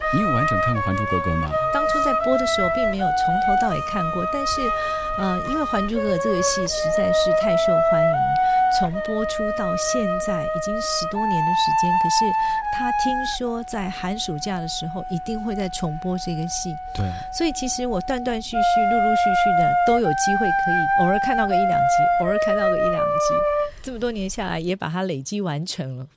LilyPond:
\new Staff \with { instrumentName = "flute" } { \time 4/4 \tempo 4 = 81 dis''4 cis''4 dis''4 e''4 | fis''4 dis''2. | cis''4 dis''4 e''4 fis''4 | dis''2. a''4~ |
a''4 gis''4 fis''2~ | fis''1~ | fis''4 f''2 g''4~ | g''4 f''4 dis''4 d''4 | }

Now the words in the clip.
你有完整看过《还珠格格》吗？当初在播的时候，并没有从头到尾看过，但是，呃，因为《还珠格格》这个戏实在是太受欢迎，从播出到现在已经十多年的时间。可是他听说在寒暑假的时候一定会再重播这个戏，对，所以其实我断断续续、陆陆续续的都有机会可以偶尔看到个一两集，偶尔看到个一两集。这么多年下来，也把它累积完成了。